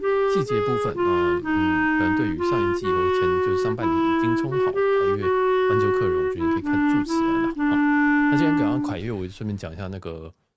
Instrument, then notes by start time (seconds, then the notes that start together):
clarinet
0.00 G4
0.45 G#4
0.94 F4
1.41 D#4
2.36 F4
2.80 F#4
3.79 E4
4.48 F#4
4.72 G4
5.18 F#4
6.35 E4
6.61 D4
7.05 E4
7.55 D4